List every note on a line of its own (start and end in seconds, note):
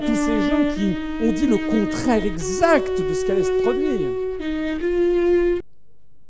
0.00 0.76 D4
0.76 2.36 D#4
2.41 4.39 F#4
4.39 4.79 D#4
4.80 5.60 F4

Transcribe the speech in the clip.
tous ces gens qui ont dit le contraire exact de ce qu'allait se produire.